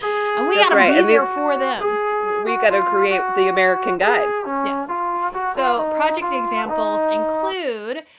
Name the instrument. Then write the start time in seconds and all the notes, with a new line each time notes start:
trombone
0.02 G#4
0.68 F#4
0.79 F4
0.88 F#4
1.80 G#4
2.46 F#4
2.69 F4
3.09 F#4
4.03 G#4
4.45 C#4
4.88 F4
5.33 F#4
5.57 F4
5.77 D#4
6.21 F4
6.68 D#4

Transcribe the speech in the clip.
And we gotta right, be and there these- for them. We got to create the American Guide. Yes. So, project examples include